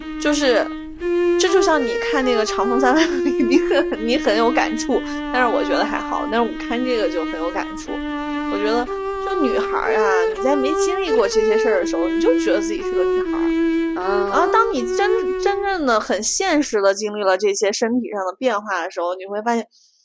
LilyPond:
\new Staff \with { instrumentName = "viola" } { \time 4/4 \tempo 4 = 122 dis'2 f'4 g'8 ais'8~ | ais'8 gis'8 g'4 f'2 | dis'2 d'2~ | d'4 dis'2. |
d'2 g'2 | a'4 g'4. a'16 ais'16 a'4 | e'2 fis'4 e'4~ | e'8 fis'8 g'4 fis'2 | }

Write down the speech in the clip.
就是这就像你看那个《长风三万里》，你很你很有感触，但是我觉得还好。但是我看这个就很有感触。我觉得，就女孩儿啊，你在没经历过这些事儿的时候，你就觉得自己是个女孩儿。嗯，然后，当你真真正的很现实的经历了这些身体上的变化的时候，你会发现，